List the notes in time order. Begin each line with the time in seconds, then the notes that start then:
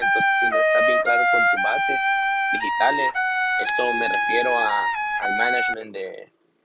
0.00 G5
0.51 D#5
1.05 F5
1.56 G5
2.60 A#5
3.14 F#5
3.64 G#5
4.69 A#5
4.94 G#5
5.22 F#5